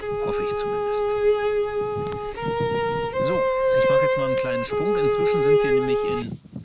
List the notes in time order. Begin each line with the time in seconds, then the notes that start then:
0.00 G#4
2.35 A#4
3.12 C5
4.68 G#4